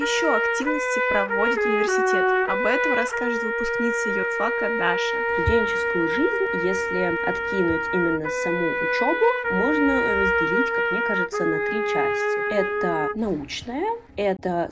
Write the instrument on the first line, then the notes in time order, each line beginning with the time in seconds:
trumpet
0.00 A#4
0.65 B4
1.29 A#4
1.56 G#4
1.87 F#4
2.47 B4
3.11 A#4
8.24 B4
9.44 A#4
11.32 G#4